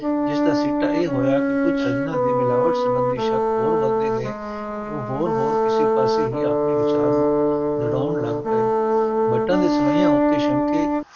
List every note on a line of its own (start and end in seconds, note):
0.00 1.04 D4
1.04 2.10 C#4
2.10 3.15 B3
3.16 4.21 A3
4.22 5.24 G#3
5.24 6.29 A3
6.31 8.41 D3
8.43 9.48 A3
9.48 11.03 D4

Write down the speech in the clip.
ਜਿਸ ਦਾ ਸਿੱਟਾ ਇਹ ਹੋਇਆ ਕਿ ਕੁਝ ਸਜਣਾ ਦੀ ਮਿਲਾਵਟ ਸੰਬੰਧੀ ਸ਼ੱਕ ਹੋਰ ਵੱਧਦੇ ਗਏ ਤੇ ਉਹ ਹੋਰ ਹੋਰ ਕਿਸੇ ਪਾਸੇ ਹੀ ਆਪਣੇ ਵਿਚਾਰ ਨੂੰ ਦੜਾਉਣ ਲੱਗ ਪਏ। ਬੱਟਾਂ ਦੇ ਸਮਈਆਂ ਉੱਤੇ ਸ਼ੰਕੇ,